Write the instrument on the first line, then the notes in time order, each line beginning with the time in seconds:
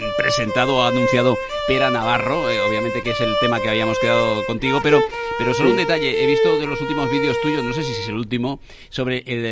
violin
0.00 D5
0.47 C5
1.49 D5
2.01 C5
3.04 D5
3.54 C5
4.62 A#4
4.83 A4
5.10 A#4
6.11 A4
6.63 A#4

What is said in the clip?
presentado o ha anunciado Pera Navarro, eh, obviamente que es el tema que habíamos quedado contigo, pero, pero solo un detalle. He visto de los últimos vídeos tuyos, no sé si es el último, sobre